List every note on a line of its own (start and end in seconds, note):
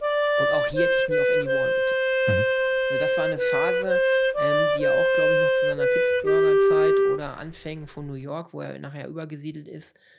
0.00 0.72 D5
0.73 1.09 C5
1.09 1.45 B4
1.45 3.37 C5
3.37 3.85 B4
3.86 4.34 C5
4.34 4.79 D5
4.79 5.75 C5
5.77 6.24 B4
6.24 7.20 G4